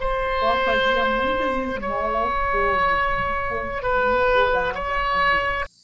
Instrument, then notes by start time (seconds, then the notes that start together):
oboe
0.00 C5
1.80 C#5
3.82 B4
4.74 C#5